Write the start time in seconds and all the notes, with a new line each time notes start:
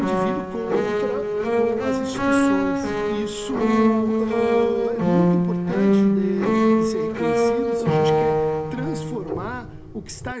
0.00 F#3
0.74 G#3
1.43 A#3
1.79 C4
2.16 C#4
2.83 G#3
3.59 A3
4.29 A#3
5.00 F3
5.70 G3
6.44 A3
7.16 A#3
7.86 D#3